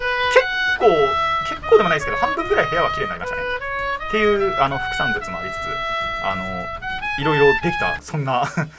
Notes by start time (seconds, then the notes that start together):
0.00 B4
0.39 F#5
0.80 E5
1.62 D#5
1.99 C#5
2.37 D#5
3.22 B4
3.60 C#5
3.99 D#5
4.39 E5
4.71 F#5
5.20 E5
6.81 F#5
7.01 G#5
7.21 A5
7.61 G#5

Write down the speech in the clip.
結構結構でもないですけど半分ぐらい部屋は綺麗になりましたね。っていうあの副産物もありつつあのいろいろできたそんな